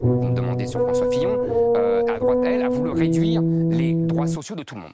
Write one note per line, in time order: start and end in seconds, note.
0.02 0.74 B2
0.74 1.47 B3
1.48 2.20 A#3
2.20 2.92 B3
2.92 4.36 E3